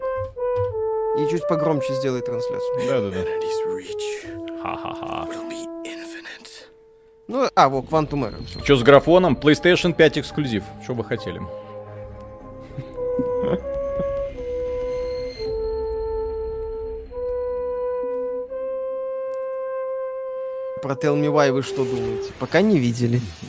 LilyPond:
\new Staff \with { instrumentName = "horn" } { \time 4/4 \tempo 4 = 86 c''8 b'8 a'4 d''8 c''8 b'4~ | b'8 a'4 gis'8 e'2~ | e'4 a'2.~ | a'1~ |
a'2~ a'8 b'4 cis''8~ | cis''8 b'4. a'2~ | a'8 b'2 c''4.~ | c''2 b'4 g'4 | }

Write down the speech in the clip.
И чуть погромче сделай трансляцию. Да-да-да. Ха-ха-ха. Ну, а, вот, Quantum Error. Что с графоном? PlayStation 5 эксклюзив. Что вы хотели? Про Tell Me Why вы что думаете? Пока не видели.